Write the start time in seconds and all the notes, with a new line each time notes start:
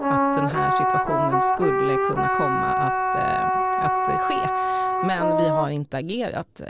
0.00 C#4
0.53 F#4
1.06 E4
1.31 F#4
1.61 G4
2.16 F#4
5.18 D#4